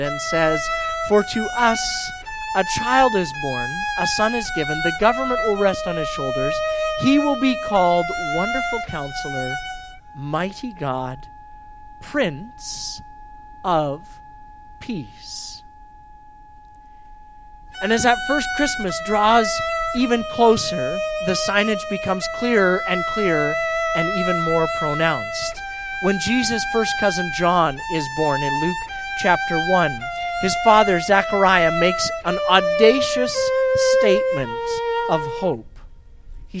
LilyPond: \new Staff \with { instrumentName = "violin" } { \time 4/4 \tempo 4 = 54 e''4 fis''4 a''4 gis''4 | fis''8 e''8 dis''2 f''4 | fis''4 gis''2.~ | gis''1 |
fis''4 e''4 dis''2 | e''2. g''4~ | g''4 a''4 g''4 f''4 | e''4 d''4 c''4 ais'4 | }